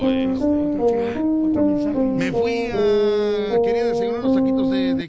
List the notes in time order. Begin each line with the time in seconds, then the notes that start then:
0.00 C4
0.40 D4
0.78 A#3
1.15 D#4
1.55 D4
1.94 C4
2.33 A#3
2.72 G#3
3.49 A#3
4.22 C4